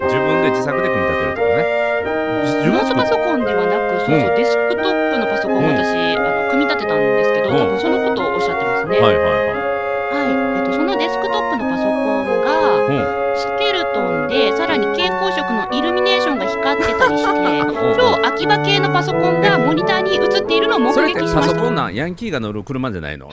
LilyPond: <<
  \new Staff \with { instrumentName = "trumpet" } { \time 4/4 \tempo 4 = 88 c''4 dis''4 f''4 g''4~ | g''4 f''2 g''4 | gis''4 f''4 dis''4 fis''4 | f''4 dis''4 f''2 |
ais''4 gis''2 f''4~ | f''4 fis''4 a''4 d''4 | e''4 fis''4 e''4 fis''4 | e''4 d''4 cis''4 b'4 | }
  \new Staff \with { instrumentName = "horn" } { \time 4/4 g'4 c''4 d''4 dis''4~ | dis''2 d''4 dis''4~ | dis''4. cis''8 c''4 ais'4 | gis'8 ais'8 c''4 cis''2~ |
cis''4 dis''8 cis''8 c''4 cis''4~ | cis''2. b'4 | a'1~ | a'8 gis'8 fis'4 e'8 fis'8 gis'4 | }
  \new Staff \with { instrumentName = "trombone" } { \time 4/4 dis'4 g'4 ais'2 | dis'4 c''4 ais'2 | gis'2. cis'8 dis'8 | f'8 fis'8 gis'2. |
fis'8 f'8 dis'4 gis'2~ | gis'4 cis'4 fis'2 | e'4 d'4 cis'4 d'8 cis'8 | b4 a8 b8 cis'8 d'8 e'4 | }
  \new Staff \with { instrumentName = "tuba" } { \time 4/4 c'2 ais4 dis'8 d'8 | c'8 ais8 gis4 ais4 dis'8 cis'8 | c'4 cis'4 gis4 ais8 c'8 | cis'4 gis4 cis'4 c'4 |
ais4 c'4 ais8 gis8 cis'4~ | cis'8 b8 a8 gis8 fis4 b4 | cis'4 d'4 a4 d4 | e4 fis8 gis8 a4 e4 | }
>>